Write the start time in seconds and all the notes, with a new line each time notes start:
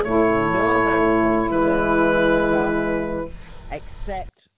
0.00 A2 A3 E4 C#5
1.50 E3 G#3 B4